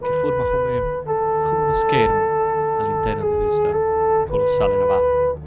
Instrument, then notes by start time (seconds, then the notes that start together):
horn
0.00 B4
1.06 A4
3.20 G#4
3.73 A4
4.30 B4